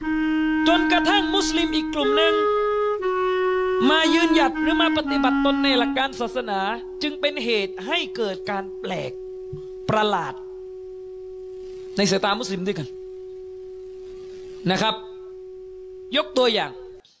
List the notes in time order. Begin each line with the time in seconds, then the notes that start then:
0.00 D#4
2.00 G#4
2.99 F#4
4.01 E4
4.51 D#4
5.03 C#4
5.99 F#4